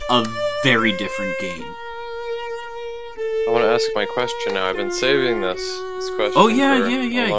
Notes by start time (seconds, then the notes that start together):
0.00 D5
0.79 C5
1.58 A#4
3.16 A4
3.95 A#4
4.74 F4
5.53 F#4